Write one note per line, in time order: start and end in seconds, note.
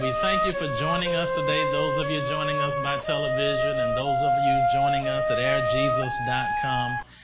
0.00 0.50 D#5
0.52 1.02 C#5
1.04 2.01 C5
2.01 3.01 C#5
3.03 4.03 D#5
4.03 5.02 F5
5.02 6.02 D#5
6.02 7.02 G#5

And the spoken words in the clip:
we thank you for joining us today. Those of you joining us by television and those of you joining us at airjesus.com.